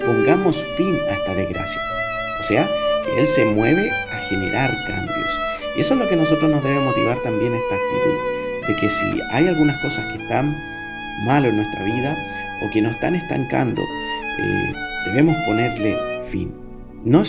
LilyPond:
\new Staff \with { instrumentName = "violin" } { \time 4/4 \tempo 4 = 118 g'4 d''2 e''4~ | e''4 d''4 c''4 g''4 | fis''2 e''4 d''4~ | d''4 cis''4 b'2~ |
b'4 e''4 fis''2 | gis''1~ | gis''2. ais''4 | gis''4 fis''4 f''4 dis''4 | }